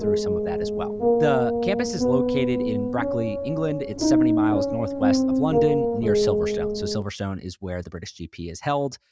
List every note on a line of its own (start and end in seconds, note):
0.00 1.00 G#3
1.00 2.00 A#3
2.00 2.98 B3
2.98 3.98 C#4
4.00 4.50 D#4
4.52 5.00 C#4
5.00 5.50 C4
5.51 6.01 A#3
6.02 7.02 G#3